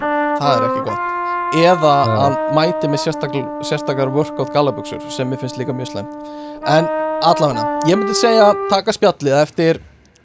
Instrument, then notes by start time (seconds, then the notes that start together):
trombone
0.00 D4
0.42 C4
0.87 F4
2.21 D#4
3.08 D4
6.61 D#4
7.52 D4
7.93 G4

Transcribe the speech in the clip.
það er ekki gott. Eða Já. hann mæti með sérstakar, sérstakar workout gallabuxur sem mér finnst líka mjög slæmt. En allavegna, ég myndi segja taka spjallið eftir